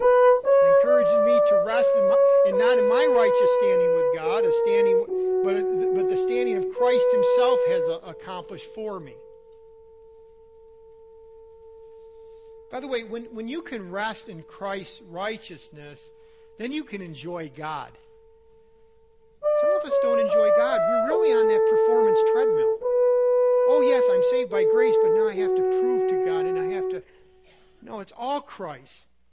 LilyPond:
\new Staff \with { instrumentName = "horn" } { \time 4/4 \tempo 4 = 71 b'8 cis''8 d''4 cis''4 b'4~ | b'4 ais'4 fis'2 | b'4. a'2~ a'8~ | a'1~ |
a'1~ | a'2. d''8 cis''8 | d''8 e''8 a'2 b'4~ | b'4 a'4 fis'2 | }